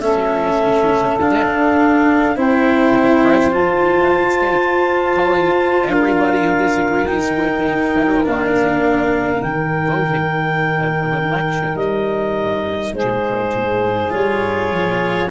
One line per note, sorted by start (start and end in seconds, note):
0.00 1.18 A3
0.00 1.19 C#4
0.00 2.36 A4
0.00 1.18 E5
1.19 2.36 D4
1.19 2.35 D4
1.19 2.37 F5
2.35 3.53 C4
2.35 3.51 E4
2.35 5.88 C5
2.35 3.54 G5
3.51 7.04 F4
3.51 5.87 F4
3.51 5.89 A5
5.87 7.05 D4
5.87 12.93 A#4
5.87 7.05 F5
7.05 8.24 D#4
7.05 8.23 G5
8.24 9.41 A#3
8.24 9.39 D4
8.24 9.42 F5
9.39 11.75 D#3
9.39 14.09 D#4
9.39 11.76 G5
11.75 12.92 G3
11.75 12.94 D#5
12.93 14.11 G#3
12.93 15.29 G#4
12.93 14.12 C5
14.10 14.70 G3
14.10 15.27 F4
14.10 15.29 C#5
14.70 15.29 F3